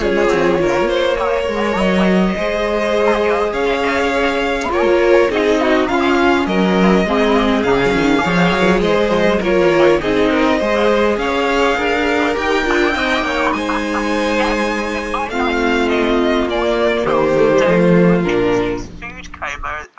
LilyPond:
<<
  \new Staff \with { instrumentName = "violin" } { \time 4/4 \tempo 4 = 102 cis''2. dis''4~ | dis''2 f''2 | cis''4 dis''4 f''4 dis''4~ | dis''4 f''2 dis''4 |
cis''4 dis''2 f''4~ | f''4 g''2 gis''4~ | gis''2 f''4 dis''4 | d''4 c''2 ais'4 | }
  \new Staff \with { instrumentName = "violin" } { \time 4/4 gis'4 ais'8 c''8 cis''2 | c''2 cis''2 | ais'4 gis'8 fis'8 f'4 ais'4 | gis'2 cis''4 c''4 |
ais'4 gis'8 ais'8 c''4 cis''4 | ais'2 dis''8 cis''8 c''4~ | c''2 f'2~ | f'4 g'4 f'2 | }
  \new Staff \with { instrumentName = "viola" } { \time 4/4 f'2 ais'2 | gis'1 | f'4 dis'4 cis'2 | c'4 cis'4 gis'2 |
f'4 dis'4 gis'2~ | gis'4 g'8 f'8 dis'2~ | dis'2 c'2 | ais4. a16 g16 a4 d'4 | }
  \new Staff \with { instrumentName = "cello" } { \time 4/4 cis'8 c'8 ais4. gis8 fis4 | gis2 cis'2 | ais4 c'4 cis'4 fis4 | gis4 cis8 dis8 f8 fis8 gis4 |
ais4 c'4 gis4 cis'4 | d'4 dis'8 d'8 c'8 ais8 gis4~ | gis2 a2 | ais4 dis4 f4 ais,4 | }
>>